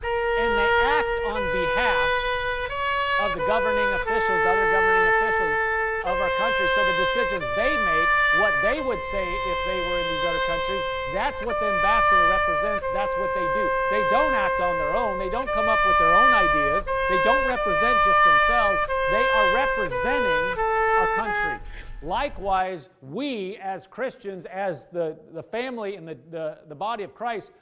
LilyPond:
\new Staff \with { instrumentName = "oboe" } { \time 4/4 \tempo 4 = 89 ais'2 b'2 | cis''4 b'4 a'2~ | a'4 c''2 d''4~ | d''4 c''2.~ |
c''4 d''2 c''4~ | c''2. d''4~ | d''4 c''4 d''2 | c''4. b'4 a'4 gis'8 | }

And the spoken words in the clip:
and they act on behalf of the governing officials, the other governing officials of our country. So the decisions they make, what they would say if they were in these other countries, that's what the ambassador represents. That's what they do. They don't act on their own. They don't come up with their own ideas. They don't represent just themselves. They are representing our country. Likewise, we as Christians, as the, the family and the, the, the body of Christ,